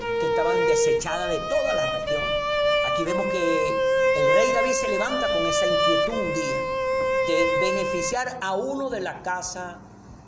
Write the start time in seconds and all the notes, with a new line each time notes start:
0.00 A#4
1.05 D#5
2.06 D5
3.06 C5
5.07 D5
6.10 C5